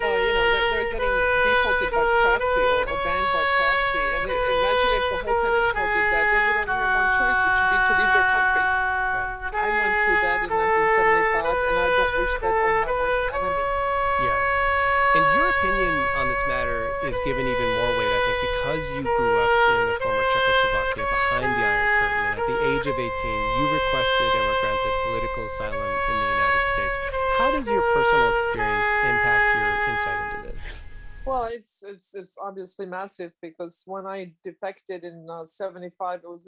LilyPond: \new Staff \with { instrumentName = "oboe" } { \time 4/4 \tempo 4 = 63 ais'4 b'4 ais'8 b'8 cis''4~ | cis''8 b'4 ais'8 gis'4 fis'4~ | fis'2 gis'4 a'4 | b'4 a'8 b'8 cis''2~ |
cis''2 b'2 | ais'4 c''4 cis''8 gis'4 ais'8 | c''2. cis''4~ | cis''8 c''8 ais'4 gis'2 | }